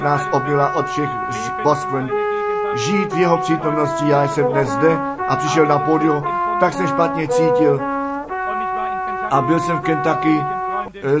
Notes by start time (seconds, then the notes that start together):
0.00 F#4
2.08 G#4
3.10 F#4
3.61 E4
4.38 B3
4.51 D#4
4.66 C#4
5.18 F#4
6.23 F4
6.72 C#4
7.27 B3
7.76 C#4
8.29 F#4
9.32 F4
9.83 F#4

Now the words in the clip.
nás obila od všech poskvrn. Žít v jeho přítomnosti, já jsem dnes zde a přišel na pódium, tak jsem špatně cítil, a byl jsem v Kentucky eh,